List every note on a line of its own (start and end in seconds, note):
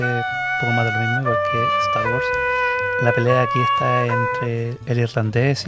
0.00 1.22 F#5
1.24 2.04 D5
2.04 3.26 B4
3.27 4.08 C#5
4.09 4.49 B4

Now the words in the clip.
es poco más de lo mismo, igual que Star Wars. La pelea aquí está entre el irlandés